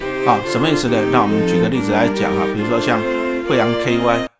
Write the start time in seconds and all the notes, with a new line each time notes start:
0.00 C3 D#4 G4 C5
0.42 D3 D4 F4
0.85 D#3 C4 D#4 G4
1.28 F3 A4
1.71 G3 A#3 D4 A#4
2.14 D#4 G4
2.55 A3 D4 F4 C5
3.00 C4
3.44 A#3 D5
3.85 C4 D#5